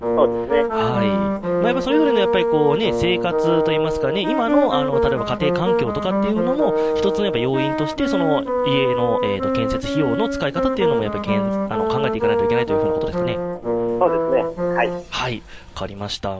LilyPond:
\new Staff \with { instrumentName = "bassoon" } { \time 4/4 \tempo 4 = 128 ais,4 ais8 a8 g4 f4 | ais2 ais,4 dis4~ | dis4 dis'8 d'8 c'8 ais8 gis8 f8 | ais8 gis8 g8 f8 dis2 |
dis'4 cis'4 b2 | c'4 cis'4. c'8 ais8 gis8 | g4 a4 ais4 dis4 | f4 ais,4 e4 f4 | }